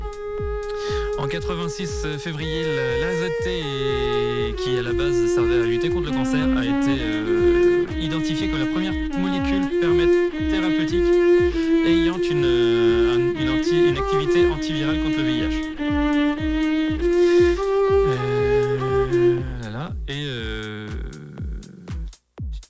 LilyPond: \new Staff \with { instrumentName = "viola" } { \time 4/4 \tempo 4 = 99 gis'1 | ais'2 gis'4. fis'8 | f'2 c'4 cis'8 dis'8 | f'4 dis'2 cis'4 |
f'4 dis'4 f'4 e'4 | f'2 dis'8 f'8 g'8 f'8 | dis'2 d'4 dis'4 | f'4 g'4 gis'4 g'8 f'8 | }